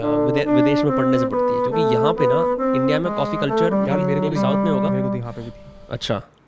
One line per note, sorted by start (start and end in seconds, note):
0.00 0.43 D3
0.44 0.87 D4
0.87 1.30 C4
1.30 1.70 B3
1.70 2.13 A3
2.15 2.57 B3
2.57 3.00 C4
3.04 3.47 G#3
3.47 3.69 A3
3.69 3.88 G3
3.88 4.31 F#3
4.33 5.20 G3